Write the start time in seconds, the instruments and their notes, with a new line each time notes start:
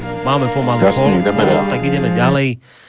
0.00 cello A#3, viola D4, violin A#4 F5
0.61 cello G#3
1.20 cello G3, violin G#4
1.80 cello F3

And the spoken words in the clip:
máme pomaly Jasný, pol, pol tak ideme ďalej.